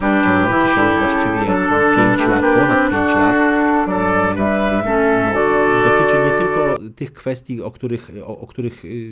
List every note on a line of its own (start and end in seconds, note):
0.00 0.24 G3
0.00 0.49 D4
0.00 1.45 G4
0.00 0.94 B4
0.24 0.48 F#3
0.49 0.73 E3
0.49 1.44 E4
0.74 0.98 D3
0.94 1.45 C#3
0.94 1.90 A4
1.44 1.69 F#3
1.44 4.83 D4
1.44 2.18 A4
1.69 1.93 D3
1.94 2.16 G3
1.94 2.91 B4
2.16 2.40 A3
2.16 2.27 G4
2.27 2.39 F#4
2.40 2.65 A#3
2.40 2.90 G4
2.67 2.91 C4
2.90 3.86 D4
2.90 3.86 F#4
2.90 3.87 A4
3.86 4.34 F#3
3.86 4.35 A4
3.86 4.35 D5
4.35 4.83 G3
4.35 4.83 B4
4.35 5.34 E5
4.83 5.32 A3
4.83 5.32 C#4
4.83 6.76 A4
5.32 6.76 D3
5.32 6.76 F#4
5.32 6.76 D5